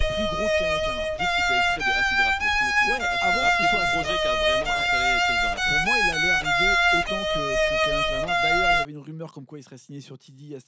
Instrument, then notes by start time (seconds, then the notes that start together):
violin
0.00 D#5
1.18 F5
1.79 G5
2.39 G#5
2.99 F5
4.04 D#5
4.65 F5
5.57 F#5
5.85 G#5
6.12 F#5
6.44 F5
7.06 D#5
8.27 F5